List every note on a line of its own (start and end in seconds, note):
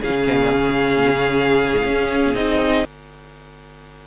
0.00 1.83 C#3
0.00 2.34 C#4
0.00 2.84 G#4
0.00 2.35 F5
1.84 2.34 C#4
2.34 2.85 C4
2.34 2.85 D#4
2.34 2.85 D#5